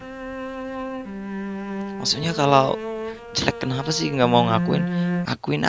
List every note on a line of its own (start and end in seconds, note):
0.00 1.04 C4
1.04 2.10 G3
2.11 3.15 A3
3.15 4.20 A#3
4.21 5.25 F3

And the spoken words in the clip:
Maksudnya kalau jelek kenapa sih nggak mau ngakuin? Akuin